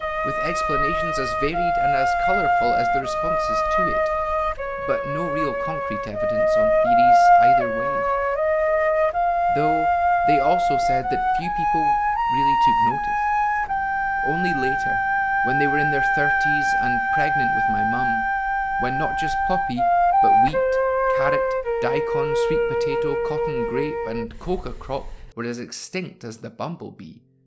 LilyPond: \new Staff \with { instrumentName = "flute" } { \time 4/4 \tempo 4 = 79 dis''2 f''2 | dis''2 cis''2 | dis''4 f''4 cis''4 dis''4 | f''2~ f''8 fis''8 gis''4 |
ais''4 gis''4 g''2~ | g''1~ | g''2 f''8 g''8 c''4~ | c''8 ais'2.~ ais'8 | }